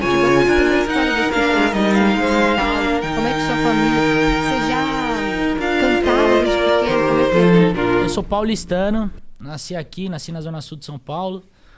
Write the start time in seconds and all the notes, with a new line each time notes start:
0.00 C#3 F4 C#5 G#5
0.47 D4 A#4
0.86 D#4 F#5
1.31 A#3 D4 F5
1.52 G#3
1.71 G3 D#4 D#5
1.94 F5
2.15 G#3 C5
2.59 A#3 D4 A#4
3.01 D#3 D#4 G5
5.14 D#4
5.58 D4 F4 F5
6.02 A3 C5 D#5
6.43 A#3 A#4 D5
6.86 D#3 G4 C5
7.31 F3 F4 A4
7.52 D#4
7.72 A#2 D4 F4 A#4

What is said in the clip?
A gente gosta de saber a história das pessoas. Você nasceu aqui em São Paulo, como é que sua família. Você já hum, cantava desde pequeno? Como é que é tudo? Eu sou paulistano, nasci aqui, nasci na Zona Sul de São Paulo.